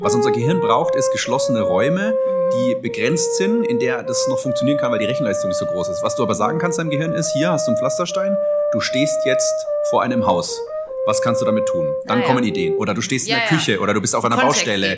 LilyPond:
\new Staff \with { instrumentName = "horn" } { \time 4/4 \tempo 4 = 149 gis'4 ais'4 c''4 cis''4~ | cis''4 c''2 ais'4~ | ais'2 c''4 d''4~ | d''1 |
ais'4 c''8 d''8 dis''2 | d''2 dis''2 | d''4 c''4 ais'8 dis''8 c''4~ | c''2 b'4 g'4 | }